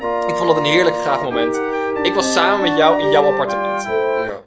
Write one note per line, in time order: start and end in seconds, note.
0.00 1.29 A#3
0.00 1.30 F4
0.00 1.28 D5
0.00 1.29 A#5
1.28 1.95 D#4
1.28 2.59 G4
1.28 2.14 A#4
1.28 1.51 G5
1.52 1.72 F#5
1.72 1.94 G5
1.95 2.16 D4
1.95 2.80 A5
2.15 2.59 C4
2.15 2.58 D#5
2.58 3.01 D4
2.58 3.01 F#4
2.58 3.22 D5
2.80 3.22 A#5
3.01 3.87 G3
3.01 3.44 G4
3.22 3.41 C5
3.22 3.43 A5
3.41 3.84 F4
3.41 3.84 D5
3.47 4.30 G5
3.84 4.30 A3
3.84 4.27 E4
3.84 4.30 C5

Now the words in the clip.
Ik vond dat een heerlijk gaaf moment. Ik was samen met jou in jouw appartement. Ja.